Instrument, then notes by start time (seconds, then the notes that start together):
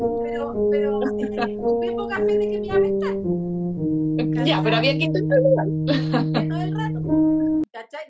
tuba
0.00 A#3
0.53 G#3
1.62 A#3
2.15 G#3
2.71 G3
3.23 F3
3.76 D#3
7.08 D#4